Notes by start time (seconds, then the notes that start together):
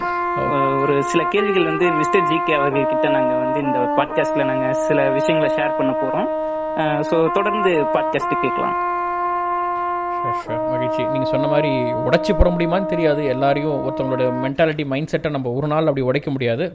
0.00 F4
1.36 G4
1.83 F4
2.72 D#4
3.63 D4
4.10 D#4
7.25 F4
7.71 D#4
8.19 F4
10.45 D#4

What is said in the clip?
Oh. ஒரு சில கேள்விகள் வந்து மிஸ்டர் ஜி கே அவர்கள் கிட்ட நாங்க வந்து இந்த பாட்காஸ்ட்ல நாங்க சில விஷயங்களை ஷேர் பண்ண போறோம். சோ தொடர்ந்து பாட்காஸ்ட் கேட்கலாம். ஷோர் ஷோர் மகிழ்ச்சி. நீங்கள் சொன்ன மாதிரி உடைச்சி போட முடியுமான்னு தெரியாது. எல்லாரையும் ஒருத்தவங்களோட மென்டாலிட்டி மைண்ட் செட்டை நம்ம ஒரு நாள் அப்படி உடைக்க முடியாது.